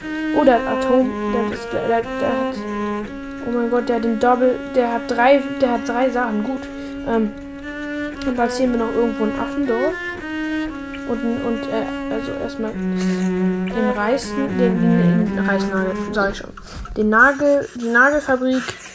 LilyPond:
\new Staff \with { instrumentName = "cello" } { \time 4/4 \tempo 4 = 118 dis'4 c'4 gis4 ais4 | c'4 gis4 cis'2~ | cis'1~ | cis'2. d'4 |
cis'8 b8 cis'2 fis'8 f'8 | dis'4 cis'2.~ | cis'4 fis2 b8 ais8 | gis8 fis8 f4 g4 gis4 | }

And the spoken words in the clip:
Oh, der hat Atom, der ist, der, der hat, oh mein Gott, der hat den Double, der hat drei, der hat drei Sachen, gut. Ähm, dann platzieren wir noch irgendwo ein Affendorf. Und, und äh, also erstmal den Reißen, den, den, den Reißnagel, sag ich schon. Den Nagel, die Nagelfabrik.